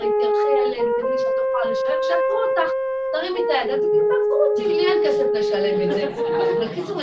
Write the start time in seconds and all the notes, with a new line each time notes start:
0.00 G#4
0.77 A#4
1.01 C5
3.34 A#4
3.61 G#4
6.16 A#4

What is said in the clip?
לי, תלכי אליהם, תגידי לי שאת לא יכולה לשלם, שיעצרו אותך. תרימי את היד, תגידי, תעצרו אותי, לי אין כסף לשלם את זה. בקיצור,